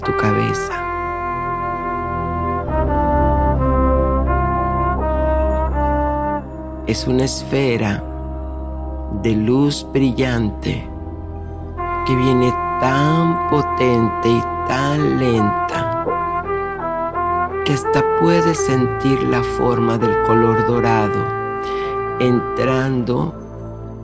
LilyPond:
\new Staff \with { instrumentName = "trombone" } { \time 4/4 \tempo 4 = 84 g'4 f'2~ f'8. dis'16 | d'4 c'4 f'4 dis'4 | d'4 dis'2.~ | dis'1~ |
dis'8 f'2.~ f'8~ | f'4 g'8 f'8 e'8 f'8 g'8 e'8 | f'8 g'8 a'4 g'2 | a'4 g'2. | }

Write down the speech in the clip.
tu cabeza. Es una esfera de luz brillante que viene tan potente y tan lenta que hasta puedes sentir la forma del color dorado entrando